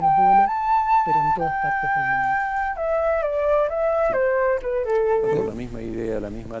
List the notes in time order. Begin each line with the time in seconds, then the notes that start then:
0.00 G5
0.46 A5
1.39 G5
2.76 E5
3.22 D5
3.69 E5
4.13 C5
4.62 B4
4.85 A4